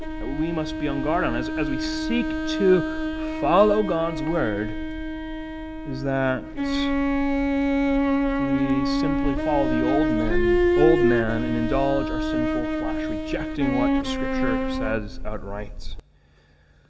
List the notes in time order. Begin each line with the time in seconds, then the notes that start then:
0.00 D#4
6.55 C#4
9.37 D#4
10.30 F4
11.27 D#4
13.58 C#4
14.03 C4